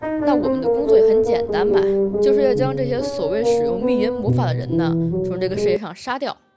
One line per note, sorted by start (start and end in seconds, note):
0.01 0.20 D#4
0.20 0.42 D4
0.43 0.63 C4
0.63 0.85 A#3
0.85 1.25 A3
1.25 1.46 A#3
1.47 1.68 G#3
1.69 2.11 G3
2.13 2.55 G#3
2.55 2.97 C#3
2.99 3.42 C#4
3.42 3.81 A#3
3.81 4.23 B3
4.26 4.69 B2
4.69 5.10 E3
5.10 5.53 F#3
5.55 5.76 G#3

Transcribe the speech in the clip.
那我们的工作也很简单嘛，就是要将这些所谓使用蜜源魔法的人呢，从这个世界上杀掉。